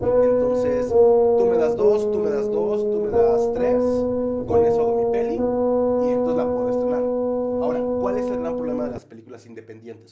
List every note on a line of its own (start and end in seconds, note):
0.01 0.89 B3
0.89 1.77 A#3
1.77 3.11 G#3
3.12 3.56 A#3
3.56 4.45 B3
4.49 5.37 A#3
5.37 8.95 B3